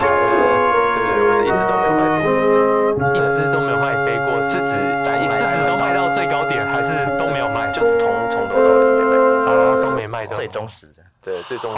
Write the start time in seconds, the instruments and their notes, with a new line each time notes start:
0.00 tuba C#4, trombone F4, horn G#4, trumpet C#5
0.38 tuba B3
0.73 tuba A#3, horn A#4
1.11 tuba G#3
1.46 tuba F#3, trombone F#4, trumpet D#5
1.86 tuba D#3
2.20 tuba G#3, trombone C4, horn G#4
2.95 tuba C#3, trombone C#4, trumpet F5
7.03 tuba C#4
7.77 tuba A#3, horn A#4
8.52 tuba A3, trombone C4, horn C5